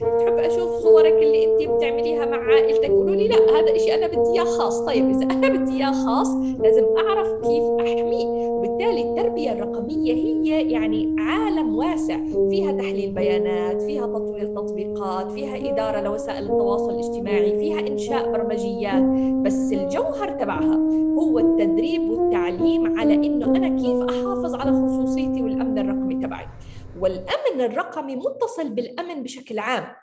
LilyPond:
\new Staff \with { instrumentName = "tuba" } { \time 4/4 \tempo 4 = 73 ais4 a4 ais4 a8 g8 | a4 ais4 c'2 | a4 ais2. | dis'2. g4 |
gis2. cis'4 | ais4 gis4 ais4 c'4 | cis'4 dis'4 e'4 f'8 e'8 | d'8 c'8 b4 c'2 | }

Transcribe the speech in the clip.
تحب أشوف صورك اللي أنت بتعمليها مع عائلتك؟ عائلتك قولوا لي لا هذا إشي أنا بدي إياه خاص. طيب إذا أنا بدي إياه خاص لازم أعرف كيف أحميه. وبالتالي التربية الرقمية هي يعني عالم واسع. فيها تحليل بيانات فيها تطوير تطبيقات فيها إدارة لوسائل التواصل الاجتماعي فيها إنشاء برمجيات. بس الجوهر تبعها هو التدريب والتعليم على إنه أنا كيف أحافظ على خصوصيتي والأمن الرقمي تبعي. والأمن الرقمي متصل بالأمن بشكل عام.